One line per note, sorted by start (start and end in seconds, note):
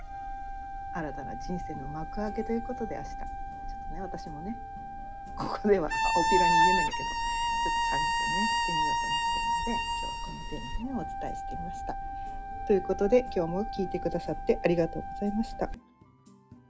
0.00 5.90 G5
5.90 6.89 A5
6.91 10.82 A#5
10.82 15.74 G5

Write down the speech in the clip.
新たな人生の幕開けということで明日。ちょっとね私もねここではおピラに言えないんだけどちょっとチャレンジをねしてみようと思ってるので今日はこのテーマでねお伝えしてみました。ということで今日も聞いてくださってありがとうございました。